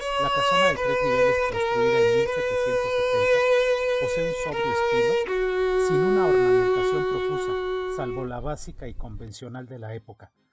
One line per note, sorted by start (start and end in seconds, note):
0.00 0.75 C#5
0.76 1.51 B4
1.52 2.26 A#4
2.26 4.51 B4
4.51 5.26 A#4
5.26 8.26 F#4